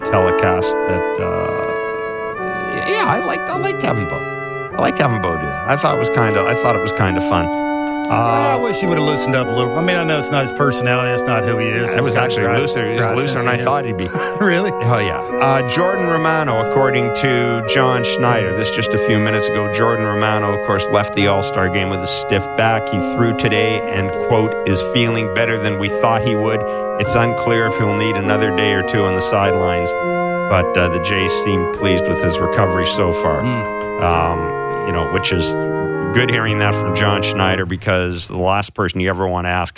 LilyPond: <<
  \new Staff \with { instrumentName = "trumpet" } { \time 4/4 \tempo 4 = 51 a'8 b'8 cis''4 d''4 e''4 | d''4 e''4 fis''4 e''4 | fis''4 d''4 cis''2~ | cis''4 dis''4 f''4 dis''4~ |
dis''2 f''2~ | f''4 dis''2 f''4 | dis''4 f''4 cis''4 dis''8 cis''8 | c''4 ais'2 gis'4 | }
  \new Staff \with { instrumentName = "horn" } { \time 4/4 e'4 a'2.~ | a'2. g'4 | fis'1 | ais'4 b'4 cis''2 |
c''2 cis''2~ | cis''2 c''4. ais'8 | a'8 ais'8 c''4. ais'16 gis'16 ais'4 | gis'2 g'4 dis'4 | }
  \new Staff \with { instrumentName = "trombone" } { \time 4/4 cis'8 d'8 e'4 fis'4 g'4 | fis'4 cis'4 d'4 e'8 d'8 | cis'4 b4 ais2 | fis'2 gis'4 ais'4 |
gis'1 | ais'2 gis'8 fis'8 f'4 | fis'4 f'2 dis'4~ | dis'4 f'4 dis'8 cis'8 c'4 | }
  \new Staff \with { instrumentName = "tuba" } { \time 4/4 a2 fis4 cis4 | fis4 a4 d'4 cis'8 b8 | ais4 b4 fis2~ | fis4 b8 ais8 gis4 g4 |
gis2 cis4 cis'8 c'8 | ais8 gis8 fis4 gis4 cis8 cis'8 | c'8 ais8 a8 f8 ais8 gis8 g4 | gis4 cis4 dis4 gis,4 | }
>>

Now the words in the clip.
telecast that uh, yeah, I liked I liked having Bo. I liked having Bo do that. I thought it was kind of I thought it was kind of fun. I Uh, wish he would have loosened up a little. I mean, I know it's not his personality. That's not who he is. it was actually dry- looser. It dry was looser than I of thought he'd be. really? Oh yeah, uh, Jordan Romano, according to John Schneider, this just a few minutes ago. Jordan Romano, of course, left the All Star game with a stiff back. He threw today and quote is feeling better than we thought he would. It's unclear if he'll need another day or two on the sidelines, but uh, the Jays seemed pleased with his recovery so far. Um, you know, which is good hearing that from John Schneider because the last person you ever want to ask